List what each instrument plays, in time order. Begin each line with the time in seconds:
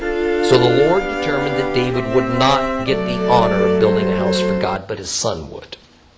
0.00 cello D4, viola F4, violin A4 F5
0.95 cello B3, viola D4, violin G4
1.91 cello C4, viola C4, violin E5
2.85 cello F#3, viola A3, violin A4 D5
3.83 violin C5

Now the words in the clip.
So the Lord determined that David would not get the honor of building a house for God, but his son would.